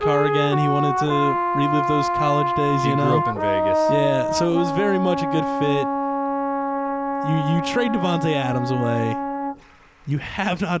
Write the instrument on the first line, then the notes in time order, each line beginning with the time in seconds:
trombone
0.00 G#4
0.51 F#4
1.09 F4
3.36 D#4
4.49 C#4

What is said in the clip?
Carr again. He wanted to relive those college days. He you grew know. up in Vegas. yeah. So it was very much a good fit. You you trade Davante Adams away. You have not